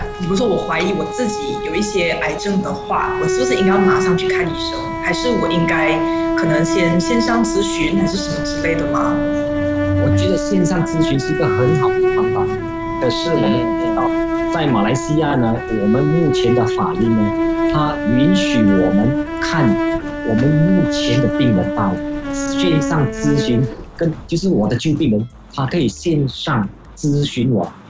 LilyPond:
\new Staff \with { instrumentName = "cello" } { \time 4/4 \tempo 4 = 81 gis'1 | fis'2 e'2~ | e'2. d'4~ | d'2~ d'8 e'8 fis'4~ |
fis'4 e'2.~ | e'4 fis'2 e'4 | d'2 e'4 d'4~ | d'2 cis'4 a4 | }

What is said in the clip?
比如说我怀疑我自己有一些癌症的话，我是不是应该马上去看医生，还是我应该可能先线上咨询，还是什么之类的吗？我觉得线上咨询是一个很好的方法，可是我们知道，在马来西亚呢，我们目前的法律呢，它允许我们看我们目前的病人到线上咨询，跟就是我的旧病人，他可以线上咨询我。